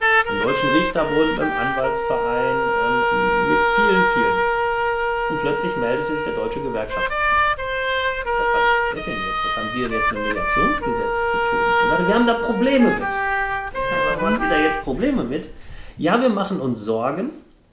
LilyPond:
\new Staff \with { instrumentName = "oboe" } { \time 4/4 \tempo 4 = 129 a'8 ais'8 c''4 ais'4 g'4 | ais'1~ | ais'1~ | ais'2~ ais'8. c''8 d''8.~ |
d''16 c''4. ais'4. dis''8.~ | dis''4~ dis''16 d''8 c''8 d''4 ais'8.~ | ais'2.~ ais'8 gis'8 | g'4. c''4 b'8 g'4 | }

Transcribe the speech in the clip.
Im Deutschen Richterbund, beim Anwaltsverein, ähm, mit vielen, vielen. Und plötzlich meldete sich der Deutsche Gewerkschaftsbund. Ich dachte, was ist das denn jetzt? Was haben die denn jetzt mit Mediationsgesetz zu tun? Und sagte, wir haben da Probleme mit. Ich sage, warum habt ihr da jetzt Probleme mit? Ja, wir machen uns Sorgen